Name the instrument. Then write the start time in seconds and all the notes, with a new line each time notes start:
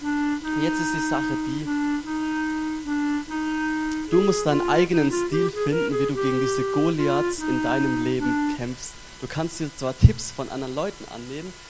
clarinet
0.00 D4
0.40 D#4
1.62 D4
2.02 D#4
2.83 D4
3.27 D#4
4.08 G#4
4.47 F4
4.89 D#4
5.09 F4
5.30 G4
5.53 G#4
5.70 A#4
5.90 G#4
6.14 G4
6.95 F4
7.36 D#4
8.16 D4